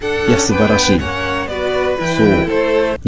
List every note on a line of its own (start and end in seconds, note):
0.01 0.99 D4
0.01 0.25 D4
0.01 0.48 A4
0.01 0.50 F#5
0.25 0.48 C#4
0.48 0.98 B3
0.48 0.98 B4
0.48 0.98 G5
0.98 1.46 A#3
0.98 1.48 C#4
0.98 1.49 C#5
0.98 1.47 F#5
1.46 1.96 B3
1.46 1.97 F#4
1.46 2.44 B4
1.46 1.96 D5
1.97 2.49 E3
1.97 2.96 E4
1.97 2.48 G5
2.44 2.96 A3
2.44 2.94 A4
2.44 2.96 C5